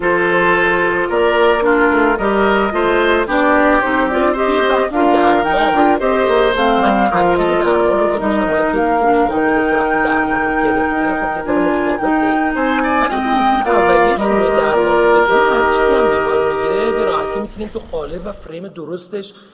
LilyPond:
<<
  \new Staff \with { instrumentName = "flute" } { \time 4/4 \tempo 4 = 110 c''2 d''4 ais'4 | dis''2 d''4 c''8 d''8 | dis''4 f''4 g''4 dis''4 | f''4. dis''8 d''4 dis''4 |
f''4 g''2.~ | g''4 gis''4 g''4 gis''4 | g''4 f''4 dis''4 d''4 | dis''1 | }
  \new Staff \with { instrumentName = "oboe" } { \time 4/4 a'2 ais'4 f'4 | ais'4 c''4 g'2 | c''4 ais'2 c''4~ | c''4 ais'8 a'8 ais'2~ |
ais'1~ | ais'2. c''8 d''8 | dis''4 d''4 ais'2~ | ais'1 | }
  \new Staff \with { instrumentName = "clarinet" } { \time 4/4 f'2. d'4 | g'4 f'4 d'4 dis'8 f'8 | g'4 f'4 dis'8 f'8 g'4 | c'4 f'2 dis'4~ |
dis'8 d'8 dis'2.~ | dis'4 f'4 dis'2 | c'4 f'4 g'4 f'4 | g'1 | }
  \new Staff \with { instrumentName = "bassoon" } { \time 4/4 f2 ais4. a8 | g4 a4 b4 c'4~ | c'4 d'4 dis'8 d'8 c'8 ais8 | a8 g8 f4 ais8 gis8 g8 dis8 |
ais4 dis2. | dis'4 d'4 dis'4 c'4 | gis4 ais4 g8 gis8 ais4 | dis1 | }
>>